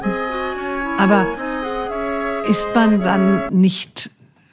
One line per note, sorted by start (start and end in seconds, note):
0.00 0.54 C4
0.00 0.27 G#4
0.00 0.56 D#5
0.00 1.62 G#5
0.28 0.81 F#4
0.55 1.09 C#4
0.55 1.37 C#5
0.81 1.35 E4
1.09 1.36 A#3
1.35 1.89 C4
1.35 1.62 D#4
1.35 1.90 D#5
1.62 3.49 G#4
1.62 1.89 F#5
1.89 2.43 C#4
1.89 2.43 C#5
1.89 2.43 E5
2.43 2.97 G#3
2.43 2.97 C5
2.43 2.97 D#5
2.98 3.49 C#4
2.98 3.49 C#5
2.98 3.49 E5